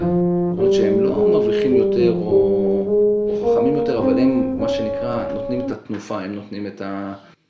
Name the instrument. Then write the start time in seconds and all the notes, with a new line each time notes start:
tuba
0.00 F3
0.57 G3
1.14 G#3
1.70 G3
1.99 F3
2.29 G3
2.85 G#3
3.42 A#3
4.00 C4
4.58 C#4